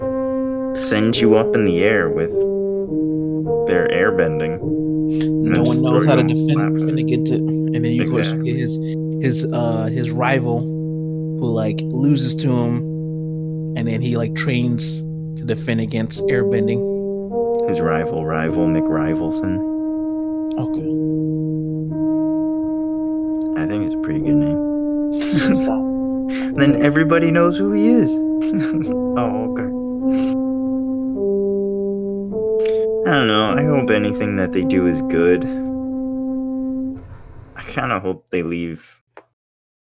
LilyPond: \new Staff \with { instrumentName = "tuba" } { \time 4/4 \tempo 4 = 52 c'4 gis4 g8 dis8 ais4 | dis1~ | dis1~ | dis2 g4 ais4 |
dis'2 dis4 dis'4~ | dis'4 d'4 c'4 d'4 | dis'4 b4 c'4 g4 | a4 b4 c'2 | }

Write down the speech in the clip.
send you up in the air with their airbending. No one knows how to defend, defend against it, and then you of course get his his uh his rival, who like loses to him, and then he like trains to defend against airbending. His rival, rival McRivalson. Okay, I think it's a pretty good name. Then everybody knows who he is. oh, okay. I don't know. I hope anything that they do is good. I kind of hope they leave.